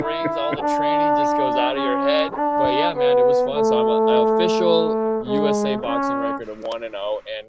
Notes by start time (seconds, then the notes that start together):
0.00 E4
0.60 D4
1.73 C#4
2.35 D4
2.93 B3
3.51 A3
5.24 G#3
5.83 C#4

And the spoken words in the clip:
rings, all the training just goes out of your head. But yeah, man, it was fun. So I'm a, an official USA boxing record of one and zero, and